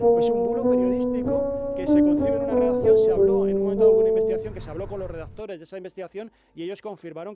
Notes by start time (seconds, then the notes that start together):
0.00 A#3
0.61 B3
1.25 C#4
1.86 D4
2.19 C#4
2.51 B3
2.83 A3
3.16 G3
3.77 A3